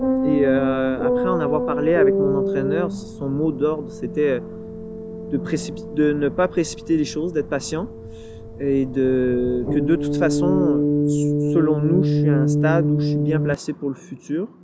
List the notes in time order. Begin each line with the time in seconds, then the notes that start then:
0.00 C4
0.99 B3
1.94 G3
2.90 A3
9.67 D3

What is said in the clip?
Et euh, après en avoir parlé avec mon entraîneur, son mot d'ordre, c'était de, de ne pas précipiter les choses, d'être patient et de que de toute façon, selon nous, je suis à un stade où je suis bien placé pour le futur,